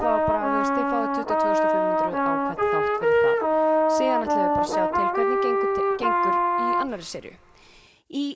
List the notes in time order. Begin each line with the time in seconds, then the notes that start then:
0.00 D#4
0.41 C#4
1.29 D#4
2.12 C#4
2.58 G#4
3.01 A#4
3.41 D#4
4.25 D4
4.71 D#4
4.92 F4
5.14 G4
6.02 F4